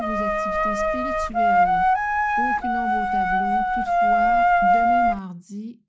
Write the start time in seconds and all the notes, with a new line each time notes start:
0.00 D#5
1.33 F5
1.65 F#5
1.94 G#5
2.60 F#5
3.85 F5